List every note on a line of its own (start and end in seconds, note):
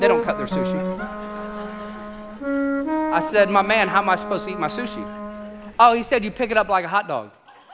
0.00 0.23 A#3
0.23 0.47 G#3
0.50 0.97 F#3
0.97 2.39 G#3
2.39 2.84 C#4
2.84 3.32 D#4
3.35 5.73 G#3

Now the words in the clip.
They don't cut their sushi. I said, my man, how am I supposed to eat my sushi? Oh, he said, you pick it up like a hot dog.